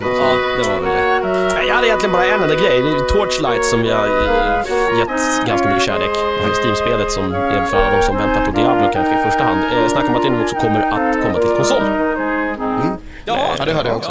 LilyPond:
<<
  \new Staff \with { instrumentName = "flute" } { \time 4/4 \tempo 4 = 148 dis''4. e''8 fis''4 e''4 | dis''1~ | dis''8 cis''4 dis''4 f''4 fis''8 | ais''8 gis''4 f''4 dis''4.~ |
dis''2 f''4 g''4 | gis''4 f''4 g''4. gis''8 | ais''4. gis''8 g''4 f''8 dis''8 | d''4 dis''4 c''4 gis'4 | }
  \new Staff \with { instrumentName = "oboe" } { \time 4/4 b'2 cis''4 ais'4 | b'1~ | b'8 cis''4 b'2 cis''8~ | cis''8 dis''4 cis''4 c''4.~ |
c''2 cis''2 | c''4 ais'2.~ | ais'2. a'4 | ais'2 gis'4 dis'4 | }
  \new Staff \with { instrumentName = "clarinet" } { \time 4/4 fis'1~ | fis'1~ | fis'2~ fis'8 gis'4 fis'8 | f'8 dis'4 f'8 fis'8 gis'4.~ |
gis'2. ais'4 | dis'4 f'4 dis'2 | f'8 dis'8 f'4 dis'2 | f'4 dis'2 c'4 | }
  \new Staff \with { instrumentName = "bassoon" } { \time 4/4 b,4 b4 ais4 fis4 | b1~ | b8 ais4 b4 ais8 gis8 ais8~ | ais8 c'4 cis'4 gis4.~ |
gis2 cis'4 ais4 | c'4 d'4 dis'2 | d'2 dis'4 c'4 | ais8 gis8 g8 dis8 gis4 gis,4 | }
>>